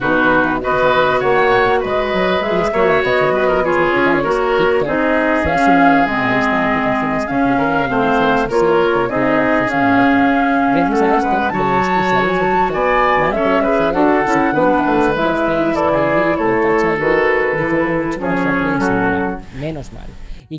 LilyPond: <<
  \new Staff \with { instrumentName = "flute" } { \time 4/4 \tempo 4 = 99 b'4 dis''4 fis''4 dis''4 | e''4 dis''4 cis''2 | dis''4 f''4 dis''2 | f''2 cis''4 dis''4 |
f''2 fis''4 a''4~ | a''16 gis''16 a''8 gis''4 e''4 fis''4~ | fis''4 e''4 d''4 cis''4 | b'2 cis''4 a'4 | }
  \new Staff \with { instrumentName = "oboe" } { \time 4/4 fis'4 b'4 cis''4 b'4~ | b'8 cis''4 b'16 ais'16 gis'4 ais'4 | gis'1~ | gis'8 ais'8 c''4 ais'4 gis'4~ |
gis'2 a'8 b'8 cis''4~ | cis''4 d''4 cis''8 b'8 a'4 | b'2 a'16 gis'8. a'4~ | a'2 gis'4 fis'4 | }
  \new Staff \with { instrumentName = "clarinet" } { \time 4/4 dis'4 fis'2. | gis'8 fis'4. f'4 fis'4 | dis'4 cis'4 c'2 | cis'4 c'4 f'4 dis'4 |
cis'2. fis'4~ | fis'2 a'8 gis'8 fis'8 e'8 | d'4 e'2. | fis'4 e'4 cis'2 | }
  \new Staff \with { instrumentName = "bassoon" } { \time 4/4 b,4 b4 ais4 gis8 fis8 | gis8 ais8 b4. cis'8 ais4 | c'4 cis'4 gis2 | cis'4 a4 ais4 c'4 |
cis'2 a8 gis8 fis4~ | fis4 b4 cis'4 d'8 cis'8 | b8 a8 gis4 e4 a4 | dis4 e4 f4 fis4 | }
>>